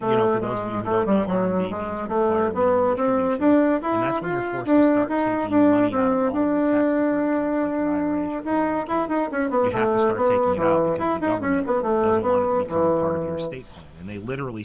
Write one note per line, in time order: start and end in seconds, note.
0.00 0.41 A3
0.41 0.83 G#3
0.84 1.05 A3
1.05 1.26 G3
1.26 1.69 F#3
1.70 2.08 G#3
2.08 2.50 A3
2.54 2.96 B3
2.96 3.38 C4
3.39 3.81 D4
3.81 4.22 E4
4.22 4.64 F4
4.65 5.07 D4
5.08 5.50 D#4
5.50 5.91 D4
5.91 6.32 C4
6.32 8.43 D4
8.44 8.86 D#4
8.87 9.08 E4
9.08 9.29 D#4
9.31 9.50 C#4
9.50 9.71 B3
9.72 10.14 A3
10.15 10.56 B3
10.56 10.98 E3
10.98 11.19 E4
11.20 11.40 D#4
11.40 11.62 C#4
11.66 11.82 B3
11.82 12.21 A3
12.21 12.63 B3
12.69 13.53 E3